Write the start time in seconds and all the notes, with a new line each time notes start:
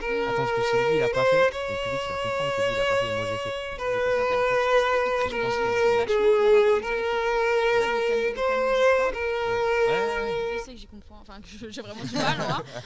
0.00 A#4
1.13 C5
1.51 C#5
3.78 B4
5.30 A#4
6.07 G#4
6.82 A#4
8.36 C5
9.13 A#4